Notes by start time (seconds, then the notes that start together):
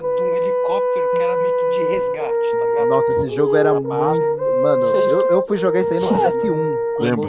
0.00 B4
2.18 A#4
3.28 G#4
3.84 A#4
4.37 C5
5.48 A#4